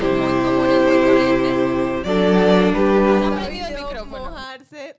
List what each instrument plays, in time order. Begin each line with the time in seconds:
0.00 cello C3, viola E4, violin G4 C5
2.03 cello F#3, viola D4, violin A4 D5
2.73 cello G3, violin G4 B4